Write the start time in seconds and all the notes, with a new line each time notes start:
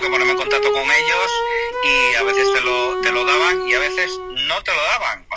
0.00 F#4
0.44 G#4
0.85 A#4
1.72 B4
2.18 G4
2.62 F#4